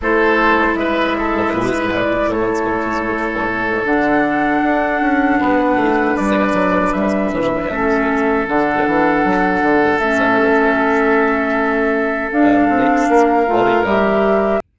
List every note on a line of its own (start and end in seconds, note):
0.01 0.74 A3
0.01 3.84 E4
0.01 0.78 A4
0.01 0.75 C5
0.74 2.28 G#3
0.74 1.17 B4
0.74 1.90 E5
1.17 1.53 A4
1.53 2.30 B4
1.93 2.32 D5
2.29 3.83 A3
2.29 5.39 A4
2.29 3.86 C#5
3.84 4.61 D3
3.84 7.69 D4
3.84 6.16 F#5
4.62 5.01 D4
5.01 5.39 C#4
5.39 5.75 B3
5.39 7.70 B4
5.75 6.14 A3
6.16 6.53 G3
6.16 6.92 D5
6.53 6.92 F#3
6.92 7.32 G3
6.92 8.46 E5
7.32 7.70 E3
7.70 8.47 A3
7.70 8.47 C#4
7.70 13.08 A4
8.47 8.86 D3
8.47 10.01 D4
8.47 9.99 F#5
8.87 9.24 E3
9.24 9.62 F#3
9.62 9.99 D3
9.99 12.30 A3
9.99 12.32 C#4
9.99 12.29 E5
12.31 12.68 D4
12.31 13.47 D4
12.31 13.86 F5
12.68 13.07 C4
13.08 13.47 A#3
13.08 14.60 A#4
13.47 13.83 A3
13.47 13.85 F4
13.83 14.60 G3
13.83 14.60 G4
13.83 14.60 E5